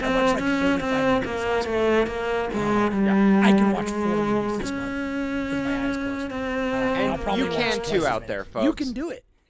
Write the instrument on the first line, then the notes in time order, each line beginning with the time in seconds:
cello
0.00 C4
0.38 C#4
0.80 C4
1.24 A#3
1.65 A3
2.06 A#3
2.53 G#3
2.91 G3
3.75 G#3
4.62 C#4
6.30 C4
7.14 A#3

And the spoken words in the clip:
I watched like 35 movies last month. Um, Yeah. I can watch four movies this month with my eyes closed. Uh, and, And I'll probably you can watch too out many. there, You can do it.